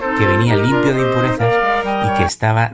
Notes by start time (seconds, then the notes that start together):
0.00 C4 D#4 A4 C5
0.22 F4
0.46 D#4 G4 A#4
0.68 D4 F4
0.91 C4 G4 C5 D#5
1.18 D#4
1.37 A#3 A#4 D5 F5
1.61 G#3
1.82 G3 D#5 G5
2.06 C#5